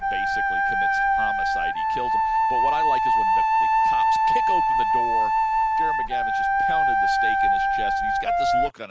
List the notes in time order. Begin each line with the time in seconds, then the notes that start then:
0.00 G5
1.73 A5
6.09 G5
8.24 F5